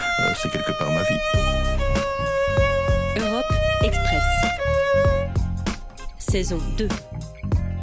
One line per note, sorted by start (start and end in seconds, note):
0.00 0.35 F5
0.36 1.77 D#5
1.78 3.19 C#5
3.20 3.90 D#5
3.92 4.58 F5
4.58 5.29 C#5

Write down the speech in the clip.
Euh, C'est quelque part ma vie. Europe Express. Saison 2.